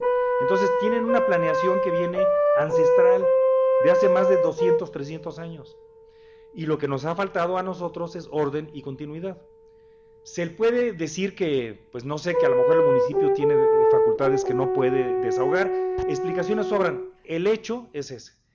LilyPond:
\new Staff \with { instrumentName = "horn" } { \time 4/4 \tempo 4 = 112 b'2 c''2 | d''4 b'4 c''2~ | c''8 ais'8 a'2.~ | a'1~ |
a'1~ | a'2. b'4~ | b'8 g'8 a'4. g'8 fis'4~ | fis'1 | }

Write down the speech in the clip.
Entonces tienen una planeación que viene ancestral, de hace más de 200, 300 años. Y lo que nos ha faltado a nosotros es orden y continuidad. Se puede decir que, pues no sé, que a lo mejor el municipio tiene eh, facultades que no puede desahogar. Explicaciones sobran. El hecho es ese.